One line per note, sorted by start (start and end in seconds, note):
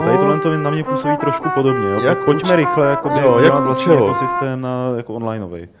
0.00 0.80 G4
0.84 1.03 C4
1.03 1.19 D4
1.19 1.39 E4
1.42 1.63 F#4
1.66 2.44 G4
2.44 2.62 E4
2.62 2.82 F4
2.82 3.02 E4
3.06 3.23 D4
3.23 4.04 C4
4.06 4.46 F4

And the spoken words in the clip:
A tady tohle to na mě působí trošku podobně. Jo. Jak Pojďme uč- rychle jakoby, Jo, jak vlastní čeho? ekosystém na jako onlineový.